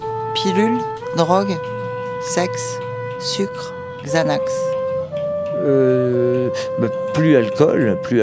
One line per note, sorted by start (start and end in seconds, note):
0.00 1.00 A4
1.00 4.05 B4
4.07 5.08 C5
5.11 6.12 D5
6.12 8.15 C5